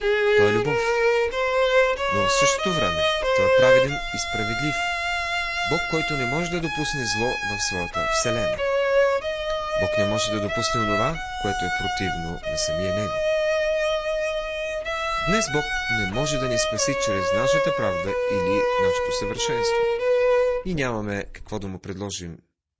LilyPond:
\new Staff \with { instrumentName = "violin" } { \time 4/4 \tempo 4 = 93 gis'4 ais'4 c''4 cis''4 | dis''4 c''4 f''2~ | f''2~ f''16 gis''4.~ gis''16~ | gis''16 e''8 dis''8 cis''4 dis''4.~ dis''16~ |
dis''16 e''4 fis''2 dis''8.~ | dis''2. e''4 | fis''4 dis''4 cis''2 | b'2 ais'4 b'4 | }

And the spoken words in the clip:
Той е любов. Но в същото време той е праведен и справедлив. Бог, който не може да допусне зло в своята вселена. Бог не може да допусне онова, което е противно на самия Него. Днес Бог не може да ни спаси чрез нашата правда или нашето съвършенство. И нямаме какво да му предложим.